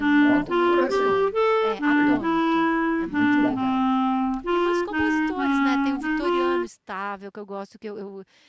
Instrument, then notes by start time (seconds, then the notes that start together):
clarinet
0.00 D4
0.48 F4
0.88 G4
1.32 A4
1.78 D4
2.20 E4
3.10 D4
3.53 C4
4.43 F4
4.89 D#4
5.34 C#4
5.99 D#4
6.21 F4